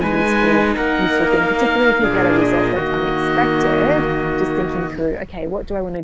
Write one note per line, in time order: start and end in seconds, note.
0.00 0.76 G#3
0.00 2.00 D#4
0.00 0.75 B4
0.00 0.73 G#5
0.76 2.03 A#3
0.76 2.03 A#4
0.76 1.31 F#5
1.31 2.40 F5
2.00 2.77 A#2
2.00 2.73 D4
2.00 2.74 G#4
2.40 4.96 D#5
2.74 4.97 D#3
2.74 4.96 A#3
2.74 4.94 F#4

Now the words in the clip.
a useful useful thing, particularly if you get a result that's unexpected. Just thinking through, okay, what do I want to